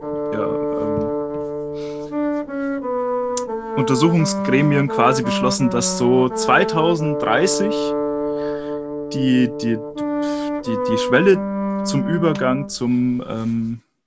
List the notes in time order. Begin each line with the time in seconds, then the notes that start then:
0.00 D3
2.09 D4
2.47 C#4
2.81 B3
3.46 A3
4.16 G3
4.86 A3
5.22 G3
5.57 F#3
6.28 A3
6.96 D3
9.94 D4
10.63 B3
11.31 G3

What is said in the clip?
ja, ähm, Untersuchungsgremien quasi beschlossen, dass so 2030 die, die, die, die Schwelle zum Übergang zum ähm,